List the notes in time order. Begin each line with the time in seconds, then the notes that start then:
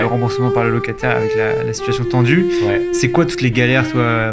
0.00 G4
1.00 A4
1.77 G4
2.01 F4
3.52 D#4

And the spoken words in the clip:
le remboursement par le locataire avec la, la situation tendue. Ouais. C'est quoi toutes les galères, toi?